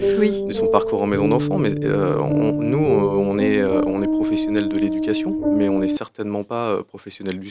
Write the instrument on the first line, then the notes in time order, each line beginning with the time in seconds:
tuba
0.00 G3
0.54 A3
1.13 D3
2.27 D4
2.84 G3
3.38 C4
3.70 D4
3.97 D#4
5.42 D4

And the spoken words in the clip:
de, son parcours en maison d'enfants, mais euh, nous, on est, on est professionnels de l'éducation, mais on n'est certainement pas professionnels du